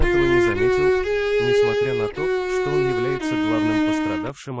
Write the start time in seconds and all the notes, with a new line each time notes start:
0.02 F4
0.55 F#4
1.03 G#4
2.15 F#4
3.20 D#4